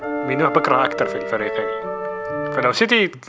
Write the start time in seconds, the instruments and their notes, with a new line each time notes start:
0.00 tuba D4, trombone A4, horn D5, trumpet F5
0.89 trombone A#4, trumpet E5
0.96 tuba G3
1.37 tuba A3, trombone A4, horn C#5
1.80 tuba F#3, horn D5, trumpet D5
2.29 tuba D3